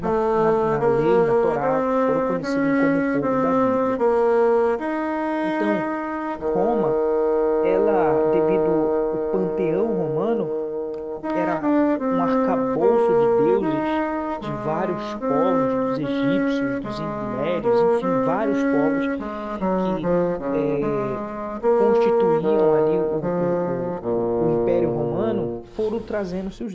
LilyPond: \new Staff \with { instrumentName = "bassoon" } { \time 4/4 \tempo 4 = 75 a4 ais4 c'4 cis'4 | c'4 ais4 dis'2 | dis1~ | dis2 dis'8 d'8 c'4 |
ais4 dis'4 gis4 c'4 | cis'4 gis4 ais8 c'8 cis'4 | gis8 fis8 f8 cis8 gis4 ais4 | dis4 f4 ais,2 | }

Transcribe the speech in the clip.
na, na, na lei, na Torá, foram conhecidos como o povo da Bíblia. Então, Roma ela, devido o panteão romano, era um arcabouço de deuses de vários povos, dos egípcios, dos indumérios, enfim, vários povos que é, constituíam ali o, o, o, o, Império Romano, foram trazendo seus